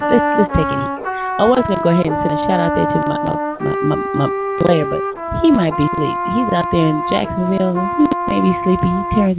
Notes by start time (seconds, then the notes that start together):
0.00 D4
0.49 C#4
1.05 F#4
1.55 E4
2.08 D4
3.59 G4
5.15 E4
5.70 F4
7.22 E4
7.74 F4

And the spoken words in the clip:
let's let's take it here. I was gonna go ahead and send a shout out there to my my my my, my player, but he might be asleep. He's out there in Jacksonville and he may be sleepy. He turns